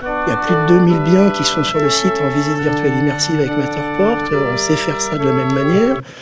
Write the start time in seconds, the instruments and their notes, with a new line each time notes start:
0.00 tuba B3, saxophone D4, oboe F#4 D5
0.46 tuba A3
0.86 tuba G3, oboe B4 E5
1.73 tuba A3, saxophone C#4, oboe A4
2.58 tuba D3, saxophone D4, oboe F#5
3.43 tuba D4, saxophone A4, oboe D5
4.30 tuba G3, saxophone A#4, oboe E5
5.15 tuba A3, saxophone A4, oboe C#5
5.58 saxophone G4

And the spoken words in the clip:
Il y a plus de 2000 biens qui sont sur le site en visite virtuelle immersive avec Matterport. Euh, on sait faire ça de la même manière.